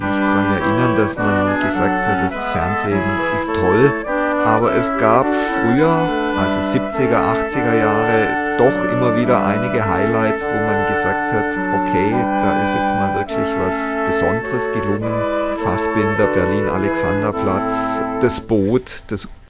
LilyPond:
<<
  \new Staff \with { instrumentName = "flute" } { \time 4/4 \tempo 4 = 104 b'4 cis''4 d''8. e''16 fis''4 | e''2 cis''4 d''4 | e''4 fis''2 e''4~ | e''4 fis''2 d''4 |
e''2 fis''2 | a''4 g''2 e''4~ | e''4 cis''4 d''4 cis''4 | b'2 a'2 | }
  \new Staff \with { instrumentName = "oboe" } { \time 4/4 g'2 fis'8 gis'8 a'4 | b'8 a'8 gis'4 a'4 g'8 fis'8 | e'4 a'4 b'2 | a'1 |
b'4 a'2.~ | a'4 b'2 a'4~ | a'2 b'4 a'4~ | a'4 gis'4 e'2 | }
  \new Staff \with { instrumentName = "clarinet" } { \time 4/4 d'4 e'4 d'4. cis'8 | b4 e'2 d'4 | a'8 g'8 fis'8 e'8 d'2 | cis'4 d'2.~ |
d'4 cis'4 d'2~ | d'2. cis'4~ | cis'4 fis'4 e'2 | fis'4 e'8 d'8 c'2 | }
  \new Staff \with { instrumentName = "bassoon" } { \time 4/4 g4 e4 b,4 fis4 | gis4 fis8 e8 a4 b4 | cis'4 d'8 cis'8 b8 a8 g4 | a4 d2 fis4 |
g4 a4 d2 | fis4 g2 a4~ | a2 gis4 a4 | d4 e4 a,2 | }
>>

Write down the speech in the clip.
nicht dran erinnern, dass man gesagt hat, das Fernsehen ist toll. Aber es gab früher, also 70er, 80er Jahre, doch immer wieder einige Highlights, wo man gesagt hat, okay, da ist jetzt mal wirklich was Besonderes gelungen. Fassbinder, Berlin, Alexanderplatz, das Boot, das